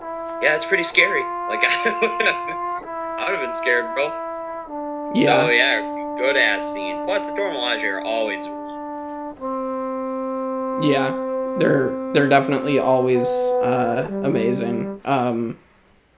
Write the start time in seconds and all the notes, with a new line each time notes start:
0.00 E4
0.94 F4
2.83 E4
4.67 D4
9.37 C4
13.10 B3
14.05 G3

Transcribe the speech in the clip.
yeah, it's pretty scary. Like I would have, I would have been scared, bro. Yeah. So yeah, good ass scene. Plus the Milaje are always Yeah, they're they're definitely always uh, amazing. Um,